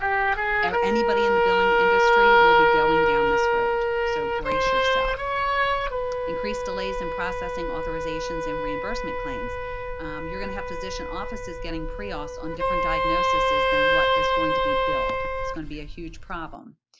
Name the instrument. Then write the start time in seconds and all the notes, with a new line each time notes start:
oboe
0.00 G4
0.36 G#4
0.71 A#4
4.44 C5
5.17 C#5
5.90 B4
12.59 C5